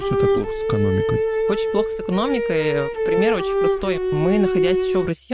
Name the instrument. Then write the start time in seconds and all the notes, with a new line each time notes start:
viola
0.00 G4
0.43 A4
2.12 A#4
2.95 A4
3.36 G4
3.82 F#4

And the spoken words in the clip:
все так плохо с экономикой? Очень плохо с экономикой. Пример очень простой. Мы, находясь еще в России,